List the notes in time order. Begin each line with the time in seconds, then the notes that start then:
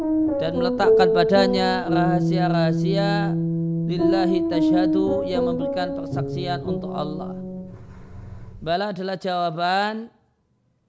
0.00 D#4
0.28 C#4
0.54 B3
0.82 A3
1.34 B3
1.85 E3
3.98 E4
4.51 D#4
5.06 C#4
5.34 B3
5.58 C#4
6.11 C#3
6.64 F#3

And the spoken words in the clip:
dan meletakkan padanya rahasia-rahasia lillahi tashhadu yang memberikan persaksian untuk Allah. Bala adalah jawaban